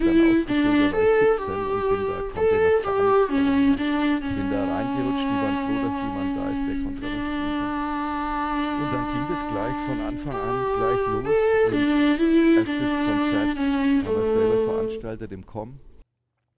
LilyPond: \new Staff \with { instrumentName = "viola" } { \time 4/4 \tempo 4 = 128 e'4 d'4 a'4 g'4~ | g'4 a'4 g'4 cis'4 | d'4 cis'2.~ | cis'2. d'4~ |
d'1~ | d'2 g'2 | a'4 d'4 e'4 d'4~ | d'4 cis'4 a2 | }